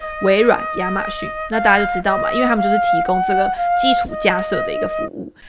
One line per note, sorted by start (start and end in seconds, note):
0.00 1.51 D#5
1.51 2.02 F5
2.04 2.54 D#5
2.55 3.04 F5
3.04 3.55 F#5
3.55 4.06 F5
4.08 5.08 D#5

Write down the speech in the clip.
微软、亚马逊。那大家就知道嘛，因为他们就是提供这个基础架设的一个服务。